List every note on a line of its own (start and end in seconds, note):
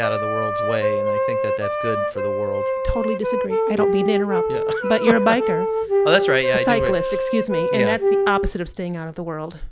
0.00 0.79 D5
0.79 1.59 C5
1.59 2.13 D5
2.14 3.20 C5
3.20 3.47 B4
3.47 3.74 A4
3.74 4.26 G4
4.26 4.79 A4
4.79 5.33 B4
5.35 5.86 A4
5.86 6.40 G4
6.41 7.47 C5
7.47 7.97 B4
7.97 8.51 G4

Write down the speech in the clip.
out of the world's way, and I think that that's good for the world. Totally disagree. I don't mean to interrupt, Yeah. but you're a biker, Oh, that's right. Yeah, a I do. cyclist, excuse me, and Yeah. that's the opposite of staying out of the world.